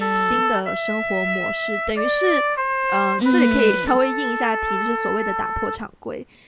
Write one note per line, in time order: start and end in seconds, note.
0.00 0.63 A4
0.65 1.94 E5
1.95 2.56 D5
2.56 3.21 C5
3.24 3.86 B4
3.86 5.80 A4